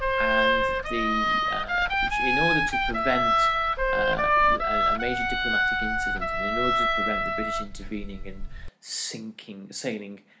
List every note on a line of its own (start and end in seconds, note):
0.00 0.83 C5
0.84 1.66 D#5
1.68 1.88 F5
1.89 2.10 G5
2.10 2.72 G#5
2.72 2.92 G5
2.93 3.76 E5
3.77 4.17 C5
4.17 4.58 D5
4.59 4.98 E5
4.98 6.20 F#5
6.20 7.65 E5